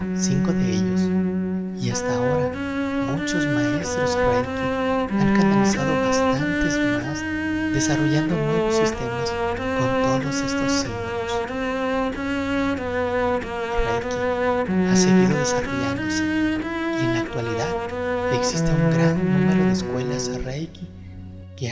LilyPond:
\new Staff \with { instrumentName = "cello" } { \time 4/4 \tempo 4 = 94 fis2. b4 | cis'4 d'4 b4 c'4 | g4 c'4 d'4 dis'4~ | dis'4 a4 ais4 c'4 |
cis'4 ais4 c'4 cis'4 | b4 ais4 b4 fis4 | b8 cis'8 dis'4 e'4 ais4 | b4 e4 fis4 b,4 | }